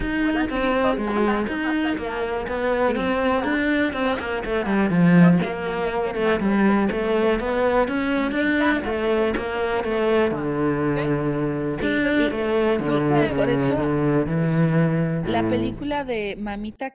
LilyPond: \new Staff \with { instrumentName = "cello" } { \time 4/4 \tempo 4 = 122 dis'4 c'4 gis4 dis'4 | ais4 b4 c'4 d'4 | c'8 ais8 a8 g8 f4 ais4~ | ais8 a8 g4 a4 b4 |
cis'4 d'4 a4 ais4 | a4 d2. | d'4 a4 d4 cis4 | d4 e2 a,4 | }